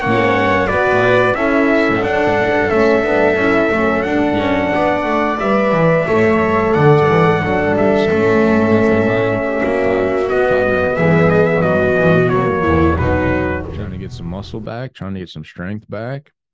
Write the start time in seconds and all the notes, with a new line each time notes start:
0.00 A#3 C#4 C#5 F#5
0.67 B3 F#4 B4 D5
1.33 C#4 E4 A4 E5
2.01 D4 F#5
2.69 A3 C#4 E5
3.02 B3 D4
3.35 C#4 E4
3.71 A3 C#4
4.02 D4 F#5
4.38 C#4
4.74 B3 D5
5.04 A3
5.39 G3 B4 E5
5.72 E3
6.07 A3 A4 C#5
6.73 D3 D5 F#5
7.08 E3
7.41 F#3 D4 A4
7.75 G3 E5
8.07 A3 C#4
9.44 G4
9.62 A#3 F#4
10.27 B3 D#5
10.95 E3 G#4 E5
11.29 D#5
11.45 E5
11.62 F#3 F#4 D#5
11.97 E3
12.29 F#3 A#3 C#5
12.62 E2 E4
12.97 B2 F#3 D#4 B4